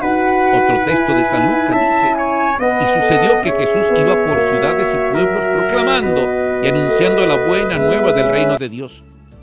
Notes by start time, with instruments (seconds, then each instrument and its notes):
0.00 tuba D#4, horn F#4, trumpet B4, flute F#5
0.83 horn E4, tuba E4, flute G#5
1.30 tuba D#4
1.71 tuba C#4, trumpet E5, flute A5
2.14 trumpet C#5, flute G#5
2.58 tuba B3, horn B4, trumpet D#5, flute F#5
2.99 horn A4
3.42 tuba C#4, horn G#4, trumpet C#5, flute E5
3.89 tuba B3
4.30 tuba A#3, horn F#4
5.14 tuba F#3, trumpet A#4
6.01 tuba B3, trumpet B4, flute D#5
6.86 tuba A3
7.72 tuba G#3, horn B3, flute E5
8.14 horn C#4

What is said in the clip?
Otro texto de San Lucas dice, y sucedió que Jesús iba por ciudades y pueblos proclamando y anunciando la buena nueva del reino de Dios